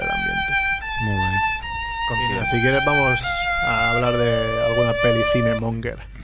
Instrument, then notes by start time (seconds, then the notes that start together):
violin
0.00 G5
0.81 A5
1.61 A#5
2.40 G5
3.23 F5
4.04 D5